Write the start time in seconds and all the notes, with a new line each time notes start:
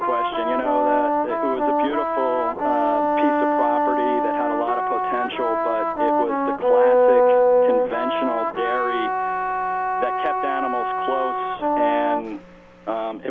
0.00 F4
0.31 E4
0.63 D4
1.28 E4
1.57 D4
1.91 E4
2.59 D4
4.67 F#4
5.31 E4
5.96 D4
6.27 C#4
6.60 B3
7.89 E4
8.55 F#4
11.59 D4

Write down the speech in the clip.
question. You know, that it was a beautiful uh, piece of property that had a lot of potential, but it was the classic conventional dairy that kept animals close, and um, it